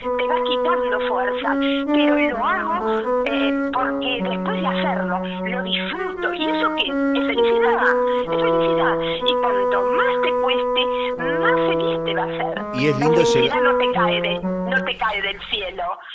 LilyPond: \new Staff \with { instrumentName = "bassoon" } { \time 4/4 \tempo 4 = 129 b2. cis'4 | d'4 gis4 a8 b8 cis'4 | cis4 fis2.~ | fis8. fis'8 f'8 dis'4 cis'4 ais16~ |
ais8. b4 e2 b16~ | b1 | e2. gis4 | ais4 b4 f4 fis4 | }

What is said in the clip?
te va quitando fuerza, pero lo hago eh, porque después de hacerlo, lo disfruto. ¿Y eso qué? Es felicidad, es felicidad. Y cuanto más te cueste, más feliz te va a hacer. Y es lindo la felicidad no te cae de, no te cae del cielo.